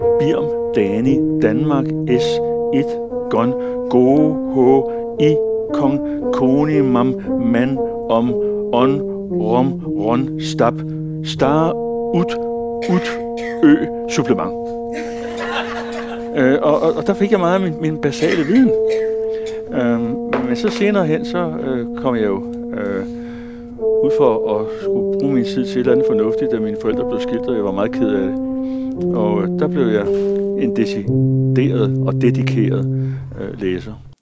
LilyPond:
\new Staff \with { instrumentName = "tuba" } { \time 4/4 \tempo 4 = 58 ais4 dis4 ais4 b4 | c'8 ais8 a8 d'8 b8 g8 c'8 ais8 | gis8 g8 f8 dis4. ais4~ | ais1~ |
ais2 a4 ais4~ | ais2. a4 | g4 a4 b4 c'4 | f4 g4 c2 | }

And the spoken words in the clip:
Birm Dani Danmark S. 1 Gon Go Ho I Kong Koni Mam Man Om On Rom Ron Stab Star Ut Ut Ø Supplement. øh, og, og, og der fik jeg meget af min, min basale viden. Øhm, men så senere hen, så øh, kom jeg jo øh, ud for at skulle bruge min tid til et eller andet fornuftigt, da mine forældre blev skilt, og jeg var meget ked af det. Og øh, der blev jeg en decideret og dedikeret øh, læser.